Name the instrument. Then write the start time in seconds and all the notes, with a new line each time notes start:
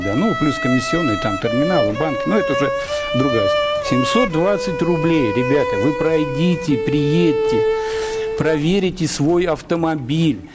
violin
0.00 E5
1.43 D5
1.94 C#5
2.87 D5
3.82 C#5
4.30 B4
6.68 A4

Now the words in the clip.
да. Ну, плюс комиссионные, там, терминалы, банки. Ну, это уже другая история. 720 рублей, ребята, вы пройдите, приедьте, проверите свой автомобиль.